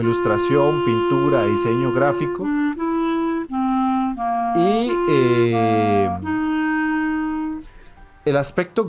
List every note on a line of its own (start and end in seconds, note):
0.00 2.39 F4
2.39 2.74 D4
2.76 3.45 E4
3.49 4.15 C4
4.15 4.84 A#3
4.85 5.48 F4
5.48 6.17 A#3
6.22 7.60 D#4